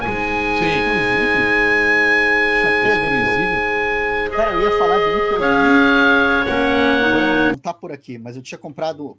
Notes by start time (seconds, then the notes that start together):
0.00 D#4 C5 G#5
0.06 G#3
4.29 G#4 D#5
5.39 C#4 C#5 F5
6.45 A#3 C#4 F#5
7.00 D#4